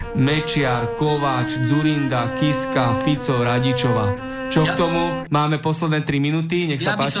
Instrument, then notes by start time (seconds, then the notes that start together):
cello
0.01 A#3
1.07 D#4
2.12 C4
3.16 B3
4.18 C4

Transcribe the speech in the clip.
Mečiar, Kováč, Zurinda, Kiska, Fico, Radičova. Čo Ja- k tomu? Máme posledné 3 minúty, nech Ja sa by páči.